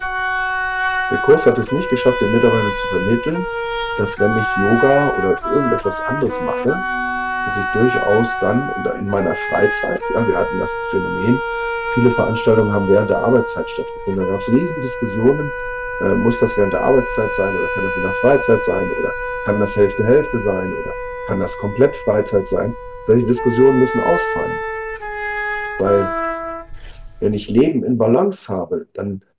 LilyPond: \new Staff \with { instrumentName = "oboe" } { \time 4/4 \tempo 4 = 72 fis'2 b'2 | ais'4 fis'4. e'8 dis'8 b8 | fis'2. gis'4 | ais'1~ |
ais'4 b'2.~ | b'1~ | b'1 | a'2 gis'4 e'4 | }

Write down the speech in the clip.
Der Kurs hat es nicht geschafft, den Mitarbeitern zu vermitteln, dass wenn ich Yoga oder irgendetwas anderes mache, dass ich durchaus dann in meiner Freizeit, ja, wir hatten das Phänomen, viele Veranstaltungen haben während der Arbeitszeit stattgefunden. Da gab es Riesendiskussionen, Äh, muss das während der Arbeitszeit sein oder kann das in der Freizeit sein oder kann das Hälfte Hälfte sein oder kann das komplett Freizeit sein? Solche Diskussionen müssen ausfallen. Weil wenn ich Leben in Balance habe, dann,